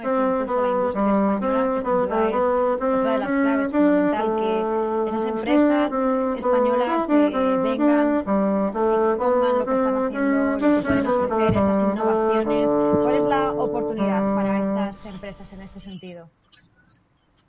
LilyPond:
\new Staff \with { instrumentName = "bassoon" } { \time 4/4 \tempo 4 = 129 c'4 b4 g4 c'4 | b8 a8 b4 c'4 cis'4 | d'4 a2~ a8. d'16~ | d'8. c'4 b4 e'8 d'8 c'16~ |
c'8. d'4 g4 a4 b16~ | b8. c'4 cis'4 d'8 cis'8 b16~ | b16 a8 g4 a4 d4~ d16~ | d2 g2 | }